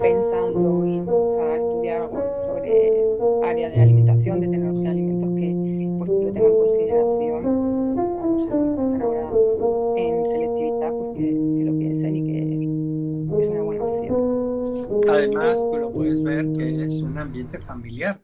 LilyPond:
\new Staff \with { instrumentName = "tuba" } { \time 4/4 \tempo 4 = 113 ais4 f4 ais2 | cis'4 a4 ais4 ais,4 | f2.~ f8 g8 | a4 ais4 c'4 f'8 e'8 |
d'8 c'8 ais8 a8 ais2~ | ais4 dis2.~ | dis4 gis4 ais8 b4. | gis4 ais4 dis2 | }